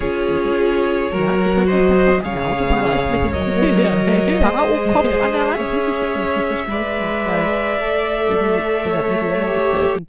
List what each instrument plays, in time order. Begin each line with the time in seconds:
0.00 cello C#4, viola F4, violin G#4 C#5
1.11 cello F#3, viola F#4, violin A#4
1.65 violin C5 D#5
2.20 cello C#3, viola G#4, violin C#5 F5
3.31 cello F#3, viola A#4, violin D#5
4.44 cello G#3, viola G#4, violin C5
5.51 cello C#4, violin C#5 E5
6.68 cello G#3, viola B4, violin D5
7.79 cello A3, viola A4
8.89 violin C#5
9.46 viola G4